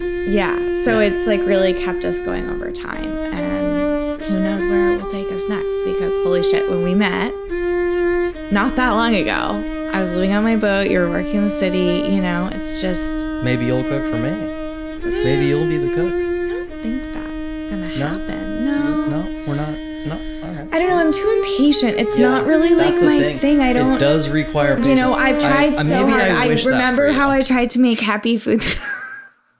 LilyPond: \new Staff \with { instrumentName = "viola" } { \time 4/4 \tempo 4 = 72 f'2.~ f'8 dis'8 | d'4 dis'8 f'8 g'2~ | g'4 f'4 dis'2~ | dis'4 d'2 dis'4~ |
dis'2 f'2 | dis'1~ | dis'4 g'4 gis'4 f'4 | dis'4. d'16 c'16 d'4 ais4 | }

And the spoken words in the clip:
Yeah. So Yeah. it's like really kept us going over time. And who knows where it will take us next because holy shit, when we met not that long ago, I was living on my boat, you were working in the city, you know, it's just Maybe you'll cook for me. eh, Maybe you'll be the cook. I don't think that's gonna happen. No. No, we're not. No. All right. I don't know. I'm too impatient. It's Yeah, not really like my thing. I don't It does require patience. you know, I've tried I- uh, so hard. I, that remember how. I tried to make happy food.